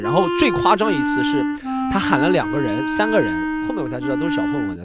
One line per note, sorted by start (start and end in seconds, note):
0.00 0.79 F4
0.79 1.58 D4
1.61 1.99 C4
1.99 2.38 D4
2.38 3.96 D#4
3.98 4.76 D4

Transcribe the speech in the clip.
然后最夸张一次是，他喊了两个人、三个人，后面我才知道都是小混混的。